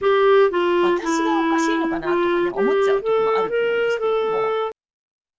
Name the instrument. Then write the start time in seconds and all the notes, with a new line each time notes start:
clarinet
0.01 G4
0.50 F4
1.01 E4
2.02 F4
2.53 G4
3.01 A4
3.49 A#4
3.99 A4